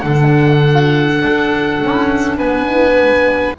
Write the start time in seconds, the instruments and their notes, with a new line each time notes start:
0.00 double bass D3, clarinet D4, violin A4, oboe F#5
1.22 double bass D4
1.81 double bass C#4
2.37 double bass B3, violin B4, oboe G#5